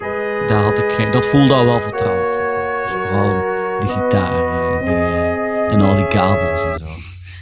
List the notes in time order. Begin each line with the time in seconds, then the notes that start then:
0.00 G#3 G#4 B4 D#5
1.91 A#3 F#4 C#5
2.89 F#3 A#4
3.85 B3 B4 D#5
4.79 C4
4.85 G#4 D#5
5.79 C#4 C#5 E5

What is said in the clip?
daar had ik geen, dat voelde al wel vertrouwd, zeg maar. Het was vooral die gitaar uh, die, uh, en al die kabels en zo.